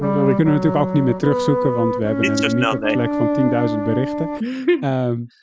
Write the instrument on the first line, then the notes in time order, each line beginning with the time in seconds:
bassoon
0.00 G3
0.44 F#3
1.21 B3
2.02 C#4
2.81 D4